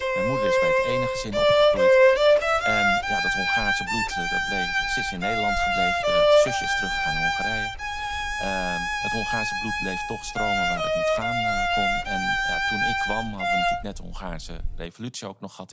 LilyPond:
\new Staff \with { instrumentName = "violin" } { \time 4/4 \tempo 4 = 139 c''2. d''4 | c''4 d''8 e''8 f''4 g''4~ | g''4 a''8 g''2~ g''8 | f''2 d''4 g''4~ |
g''2 gis''2~ | gis''1 | f''4 dis''4 f''2 | g''2. f''4 | }